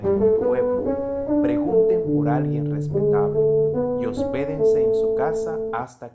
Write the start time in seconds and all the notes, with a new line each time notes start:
0.02 G3
0.19 A3
0.41 B3
0.85 C#4
1.26 D4
1.67 A3
2.05 D3
2.93 G#3
3.33 A3
3.73 B3
4.16 C#4
4.57 A3